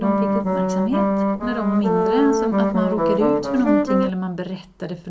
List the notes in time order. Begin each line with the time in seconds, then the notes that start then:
0.00 G3
0.44 F#3
0.91 G3
1.39 G#3
1.82 A3
2.51 G3
2.73 F#3
2.96 E3
3.18 D3
3.42 C#3
3.63 D4
3.86 C4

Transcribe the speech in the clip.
de fick uppmärksamhet. När de var mindre, alltså att man råkade ut för någonting eller man berättade för